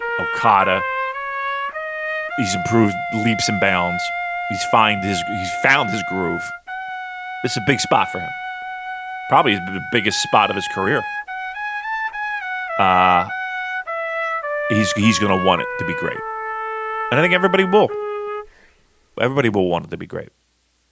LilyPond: \new Staff \with { instrumentName = "trumpet" } { \time 4/4 \tempo 4 = 104 ais'4 c''4 cis''4 dis''4 | f''1~ | f''2.~ f''8 fis''8~ | fis''1~ |
fis''4. gis''2 fis''8 | gis''8 a''8 gis''8 fis''8 e''4 fis''4 | e''4 d''4 cis''4 b'4 | a'2. gis'4 | }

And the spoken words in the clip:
Okada. He's improved leaps and bounds. He's find his he's found his groove. This is a big spot for him. Probably the biggest spot of his career. Uh he's he's going to want it to be great. And I think everybody will. Everybody will want it to be great.